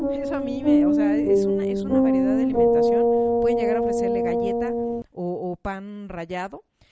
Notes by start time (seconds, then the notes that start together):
0.00 C#4
0.63 D4
1.25 G3
1.89 C4
2.54 A#3